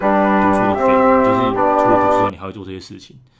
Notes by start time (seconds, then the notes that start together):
0.00 G3 D4 G4 B4
0.73 C4 E5
1.54 B3 D4 D5